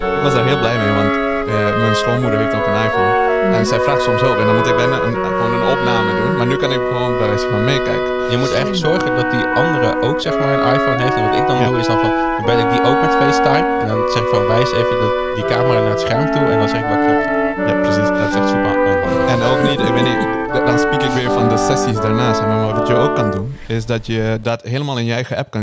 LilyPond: <<
  \new Staff \with { instrumentName = "flute" } { \time 4/4 \tempo 4 = 82 fis''4 e''4 dis''4 e''4 | fis''8 e''8 dis''4 cis''2~ | cis''4 dis''2. | b'2 e''4 fis''4 |
gis''4 fis''2 d''4~ | d''4 e''2 fis''8 e''8 | d''4 b'4 c''4 b'8 a'8~ | a'4 g'4 a'4 fis'4 | }
  \new Staff \with { instrumentName = "oboe" } { \time 4/4 cis''2 c''4 cis''4~ | cis''4 b'2 ais'4~ | ais'4 b'2. | fis'2 cis''4. b'8~ |
b'4 cis''2 b'4~ | b'2 a'2~ | a'4 g'4. fis'8 g'4 | fis'4 d'4 e'4 d'4 | }
  \new Staff \with { instrumentName = "clarinet" } { \time 4/4 a'4 gis'2. | fis'2 gis'4 fis'4~ | fis'1 | dis'2 gis'4 fis'4 |
e'4 cis'2 fis'4~ | fis'4 g'4 cis'4 d'8 cis'8 | d'2 c'8 d'8 e'4 | d'8 c'8 b4 a2 | }
  \new Staff \with { instrumentName = "bassoon" } { \time 4/4 fis,4 cis'4 gis4 cis'8 b8 | ais4 b4 e4 fis4~ | fis4 b,2.~ | b,4 b4 cis'4 dis'4 |
e'4 ais2 b4~ | b4 e4 a4 d4 | fis4 g8 b8 e8 d8 c4 | d4 g,4 cis4 d4 | }
>>